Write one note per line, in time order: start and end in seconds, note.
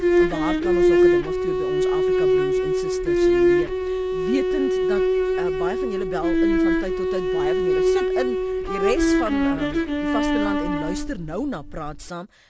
0.00 0.30 F4
0.31 0.61 D#4
0.62 1.23 F4
1.24 3.05 F#4
3.05 3.65 F4
3.67 6.23 F#4
6.23 6.83 E4
6.83 8.65 F#4
8.66 8.96 G4
8.96 9.26 E4
9.27 9.58 C#4
9.59 9.74 D4
9.74 9.86 E4
9.86 11.07 D4